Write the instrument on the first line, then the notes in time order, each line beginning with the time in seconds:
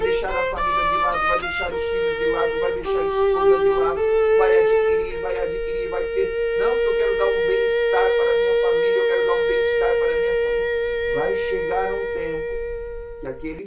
viola
0.00 A#4
0.28 C5
0.57 D5
1.13 D#5
1.41 F5
1.70 A#4
2.84 G4
3.96 A4
5.10 A#4